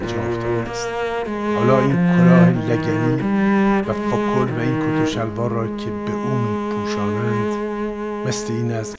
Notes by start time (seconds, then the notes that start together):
0.02 A#2
0.66 A#3
1.26 G#3
1.92 F3
2.54 D#3
3.21 G3
3.84 G#3
4.49 D#3
5.12 G#3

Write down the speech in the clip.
و جا افتاده است. حالا این کلاه لگنی و فکل و این کت و شلوار را که به او می پوشانند مثل این است